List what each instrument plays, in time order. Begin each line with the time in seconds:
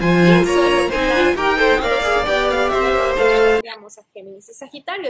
0.00 cello F3, viola F4, violin C5 G#5
0.43 cello A#3, violin C#5 A#5
0.89 cello C4, viola D#4, violin C5 G#5
1.11 cello D4, viola F4
1.35 cello D#4, viola G4, violin A#4 G5
1.57 viola A4, violin C5
1.81 cello A#3, viola A#4, violin D5 F5
2.02 viola G#4
2.25 cello B3, viola G4, violin G5
2.50 violin F5
2.69 cello C4, violin C5 E5
2.92 cello A#3
3.16 cello A3, viola A4, violin F5